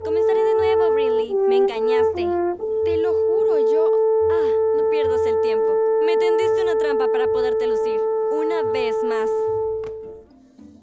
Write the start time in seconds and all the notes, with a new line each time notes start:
0.00 A4
1.29 G4
1.72 A4
2.14 F4
2.59 A4